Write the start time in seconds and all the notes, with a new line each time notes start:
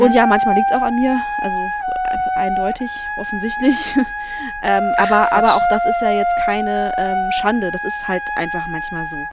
0.00 G5
0.88 G#5
1.81 F#5
2.77 G#5
4.64 F5
6.52 F#5
7.47 G#5